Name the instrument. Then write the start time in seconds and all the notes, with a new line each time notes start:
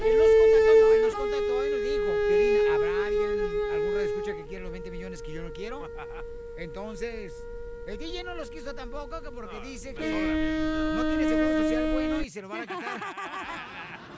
viola
0.00 A4
1.12 G#4
4.44 A#4
9.99 D#4